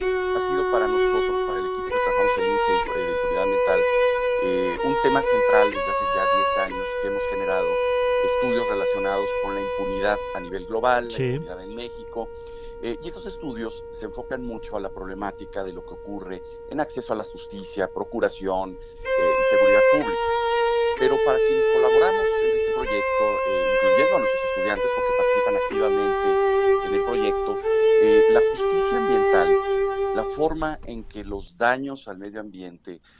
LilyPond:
\new Staff \with { instrumentName = "violin" } { \time 4/4 \tempo 4 = 63 fis'2 b'8 ais'8 b'4~ | b'4 ais'8 b'8 cis''4 b'4~ | b'2. ais'4~ | ais'1~ |
ais'1 | c''4 ais'4 a'2 | c''2 b'4 g'4~ | g'4 a'4 g'2 | }